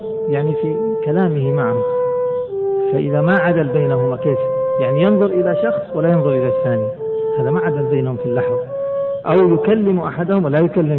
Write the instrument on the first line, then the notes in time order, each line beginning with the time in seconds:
horn
0.00 A4
1.40 B4
2.47 G4
3.05 C5
3.64 B4
4.15 C5
5.30 D5
5.88 C5
6.97 A4
8.14 B4
8.66 C#5
9.24 A4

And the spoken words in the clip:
يعني في كلامه معهم فإذا ما عدل بينهما كيف؟ يعني ينظر إلى شخص ولا ينظر إلى الثاني. هذا ما عدل بينهم في اللحظة أو يكلم أحدهم ولا يكلم